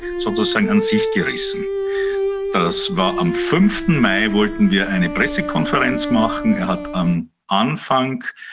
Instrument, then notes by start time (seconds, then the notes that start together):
viola
0.00 F4
0.61 A4
1.18 G4
2.98 F4
3.60 E4
4.78 D4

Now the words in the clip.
sozusagen an sich gerissen. Das war am 5. Mai, wollten wir eine Pressekonferenz machen. Er hat am Anfang,